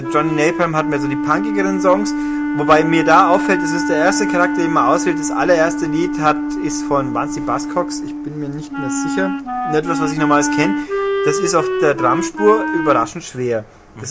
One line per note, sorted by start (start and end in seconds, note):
0.00 0.72 E4
0.75 8.70 D4
8.70 9.42 C#4
9.43 9.79 B3
9.81 10.14 C#4
10.14 10.86 D4
10.87 11.55 G4
11.55 11.91 F#4
11.93 12.30 E4
12.34 13.06 D#4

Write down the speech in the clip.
Johnny Napalm hat mehr so die punkigeren Songs. Wobei mir da auffällt, es ist der erste Charakter, den man auswählt. Das allererste Lied hat, ist von Wansi Buzzcocks. Ich bin mir nicht mehr sicher. Nicht etwas, was ich normals kenne. Das ist auf der Drumspur überraschend schwer. Das